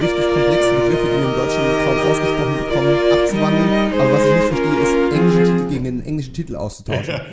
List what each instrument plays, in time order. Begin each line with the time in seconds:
0.00 cello A#3, viola F4, violin A#4 D5
0.62 cello A#2
0.91 violin D#5
1.22 cello D#3, viola G4
2.68 cello A#3, viola F4, violin D5
3.30 cello G3, viola D#4, violin D#5
3.91 cello G#3, violin G#4 C5
4.50 cello A#3, viola C#4, violin F4 A#4
5.12 cello F3, viola C4, violin G#4